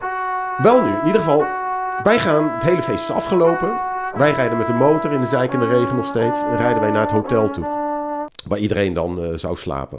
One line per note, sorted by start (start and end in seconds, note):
0.01 0.70 F#4
0.71 1.39 E4
1.39 2.06 F#4
2.06 3.44 E4
3.45 4.14 F#4
4.15 5.48 E4
5.48 6.17 C#4
6.20 7.24 D4
7.26 7.60 C#4
7.60 8.28 D4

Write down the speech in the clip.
Wel nu, in ieder geval, wij gaan, het hele feest is afgelopen. Wij rijden met de motor in de zeikende regen nog steeds. Rijden wij naar het hotel toe. Waar iedereen dan eh, zou slapen.